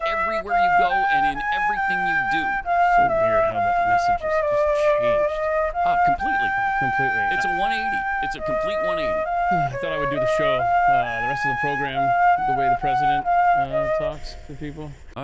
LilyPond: \new Staff \with { instrumentName = "flute" } { \time 4/4 \tempo 4 = 136 e''4 f''4 g''4 gis''4 | g''2 f''4 e''4 | f''4. dis''8 d''2 | dis''4 f''4 g''2~ |
g''2. dis''4~ | dis''4 f''4 cis''4 dis''4 | f''4 gis''2 f''4 | fis''8 f''8 fis''4 f''4 dis''4 | }